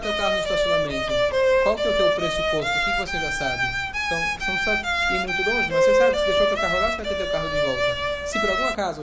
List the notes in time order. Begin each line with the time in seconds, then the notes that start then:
0.02 D#5
0.45 D5
0.89 D#5
1.09 D5
1.31 C5
1.77 D5
2.18 D#5
2.61 F5
3.06 G5
3.93 G#5
4.39 G5
4.83 F5
5.27 G5
5.70 C5
6.13 D5
6.55 E5
7.04 D5
8.32 E5